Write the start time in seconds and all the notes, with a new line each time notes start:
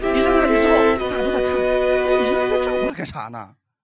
0.00 C4 E4 G4 E5
0.48 A4
0.96 B3 F#4 B4 D#5